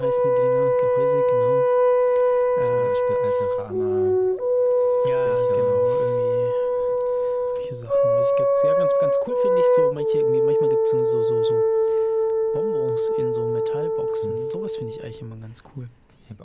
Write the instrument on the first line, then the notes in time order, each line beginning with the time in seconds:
horn
0.00 B4
3.69 F#4
4.38 B4
7.87 C#5
9.27 B4
9.96 A4